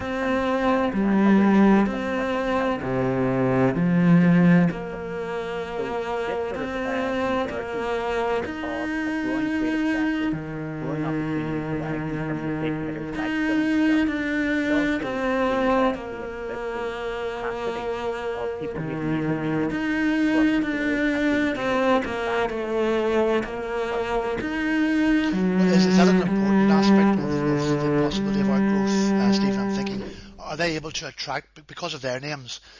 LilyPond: \new Staff \with { instrumentName = "cello" } { \time 4/4 \tempo 4 = 64 c'4 g4 c'4 c4 | f4 ais2 c'4 | ais4 dis'2 dis4~ | dis2 dis'4 d'4 |
c'4 ais2. | dis4 dis'4 d'4 c'8 ais8 | a4 ais4 dis'4 fis4 | g4 d4 g2 | }